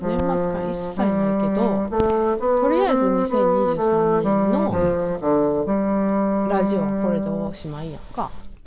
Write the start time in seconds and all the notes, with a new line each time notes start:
0.00 F3
0.95 G3
1.90 A3
2.39 B3
2.86 C4
3.29 B3
3.76 A3
4.22 G3
4.71 F3
5.20 D3
5.65 G3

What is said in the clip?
年末感一切ないけど とりあえず2023年う、のうん、ラジオはこれでおしまいやんか、